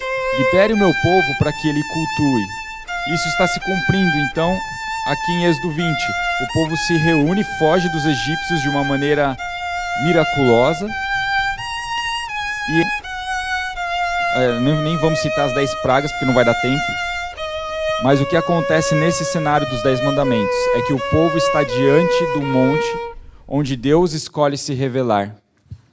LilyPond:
\new Staff \with { instrumentName = "violin" } { \time 4/4 \tempo 4 = 83 c''4 g''4 a''2 | f''4 g''4 a''2 | f''4 ais''16 gis''8. g''2~ | g''4 f''2 g''4 |
ais''4 gis''4 fis''4 f''4 | dis''2 f''2 | dis''4 cis''2 dis''4 | b'4 cis''4 b'4 ais'4 | }